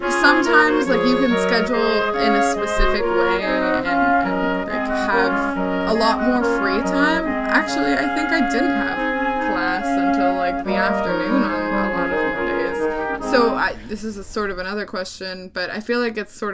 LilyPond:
<<
  \new Staff \with { instrumentName = "flute" } { \time 4/4 \tempo 4 = 141 cis''2. dis''4~ | dis''4 f''4 dis''4 cis''4 | dis''4 f''4 dis''2 | cis''4 dis''2 cis''4 |
dis''2 f''2~ | f''8. fis''16 gis''4. fis''8 f''4~ | f''4 dis''4 cis''4 c''4 | cis''8 c''8 ais'2 gis'4 | }
  \new Staff \with { instrumentName = "oboe" } { \time 4/4 gis'4 ais'8 c''8 cis''2 | c''4 cis''4 c''4 ais'4 | gis'8 fis'8 f'4 ais'4 gis'8 fis'8 | f'4 ais'4 gis'8 fis'8 f'4 |
ais'4 gis'2.~ | gis'1~ | gis'4 ais'2 gis'4~ | gis'2~ gis'8 g'8 dis'4 | }
  \new Staff \with { instrumentName = "clarinet" } { \time 4/4 f'4. fis'8 gis'4 ais'4 | gis'2~ gis'8 fis'8 f'4 | dis'4 cis'2 c'4 | cis'2 c'4 cis'4~ |
cis'4 c'4 cis'2~ | cis'4 dis'8 cis'8 dis'4 cis'4~ | cis'4 ais4 dis'2 | cis'8 dis'8 f'4 dis'8. cis'16 c'4 | }
  \new Staff \with { instrumentName = "bassoon" } { \time 4/4 cis'8 c'8 ais4 f4 fis4 | gis4 cis'4 gis4 ais4 | c'4 cis'4 fis4 gis4 | ais8 gis8 fis4 gis4 ais8 gis8 |
fis4 gis4 cis2 | cis'4 c'2 cis'4~ | cis'4 g4 f8 g8 gis8 g8 | f8 dis8 cis4 dis4 gis,4 | }
>>